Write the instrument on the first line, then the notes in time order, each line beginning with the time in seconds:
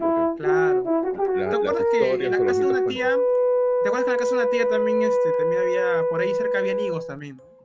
horn
0.00 E4
0.43 F#4
0.85 E4
1.03 F#4
1.17 G4
1.27 F#4
1.45 G#4
1.67 A#4
2.09 F#4
2.94 B4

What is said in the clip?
Porque claro. la, ¿Te acuerdas que en la casa de una tía, ¿te acuerdas que en la casa de una tía también, este, también había, por ahí cerca había higos también, ¿no?